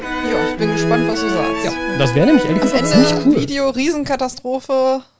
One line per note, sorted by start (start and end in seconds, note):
0.00 0.57 B3
0.00 0.57 D#4
0.00 0.26 B4
0.00 0.56 F#5
0.26 0.53 A4
0.57 1.11 E3
0.57 2.23 E4
0.57 1.13 G#4
0.57 1.12 G#5
1.11 1.66 A3
1.11 1.67 C#5
1.11 1.39 F#5
1.40 1.54 G#5
1.54 1.68 A5
1.67 2.76 B3
1.67 3.33 B4
1.67 2.20 G#5
2.20 2.79 D#4
2.20 2.47 F#5
2.50 3.33 E5
2.76 3.31 E3
2.76 3.34 G#4